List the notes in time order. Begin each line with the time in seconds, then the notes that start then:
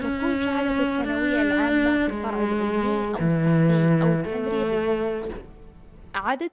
0.00 C#4
1.04 D4
2.10 G#3
3.19 E3
4.24 A3